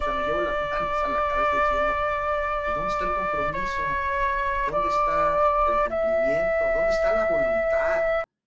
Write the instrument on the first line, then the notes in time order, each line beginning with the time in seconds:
flute
0.00 D5
3.52 C#5
4.71 D5
5.89 E5